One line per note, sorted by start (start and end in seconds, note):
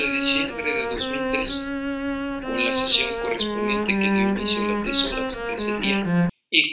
0.00 0.48 C#4
0.49 0.97 A#3
0.99 1.47 C4
1.47 2.42 C#4
2.42 2.91 C4
2.91 3.38 A#3
3.38 3.87 G#3
3.87 4.35 G3
4.38 4.85 G#3
4.85 5.09 C#4
5.10 5.33 C4
5.33 5.57 A#3
5.57 5.81 G#3
5.83 6.05 G3
6.05 6.29 F3